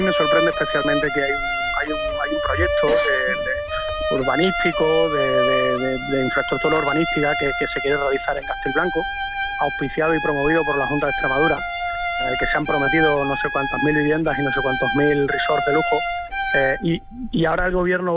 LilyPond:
\new Staff \with { instrumentName = "violin" } { \time 4/4 \tempo 4 = 114 d''4 dis''4 f''4. dis''8 | d''2. dis''4 | f''4 d''2 f''4~ | f''1 |
g''2. gis''4~ | gis''4 g''4 f''2 | g''4 gis''2 g''4~ | g''4 f''2 g''4 | }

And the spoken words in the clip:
me sorprende especialmente que hay un, hay un, hay un proyecto de, urbanístico, de, infraestructura urbanística que, que, se quiere realizar en Castelblanco, auspiciado y promovido por la Junta de Extremadura, en el que se han prometido no sé cuántas mil viviendas y no sé cuántos mil resorts de lujo. Eh, y, y, ahora el gobierno